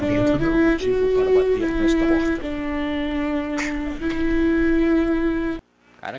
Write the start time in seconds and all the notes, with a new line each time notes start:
0.00 D4
0.39 E4
0.80 F#4
1.60 E4
2.41 D4
4.00 E4